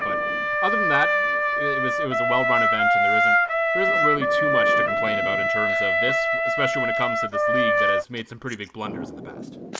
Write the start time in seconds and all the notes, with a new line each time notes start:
0.00 D5
2.10 E5
2.77 F5
3.49 E5
4.20 D5
4.87 E5
7.32 D5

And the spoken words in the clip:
But other than that, it was it was a well run event, and there isn't there isn't really too much to complain about in terms of this, especially when it comes to this league that has made some pretty big blunders in the past.